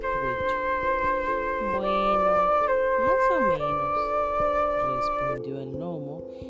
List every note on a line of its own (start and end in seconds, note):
0.02 1.81 C5
1.82 2.67 D5
2.67 3.57 C5
3.58 5.37 D5